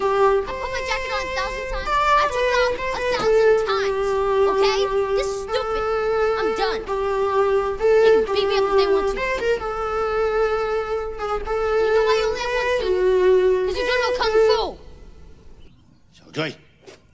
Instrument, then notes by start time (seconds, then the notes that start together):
viola
0.00 G4
0.47 C5
1.85 D5
2.29 B4
2.77 C5
2.96 B4
3.21 A4
3.66 G4
5.47 A4
6.87 G4
7.79 A4
8.27 G4
9.16 C5
9.40 A#4
9.59 A4
11.18 G#4
11.46 A4
12.39 B4
12.82 F#4
13.74 B4
14.22 A4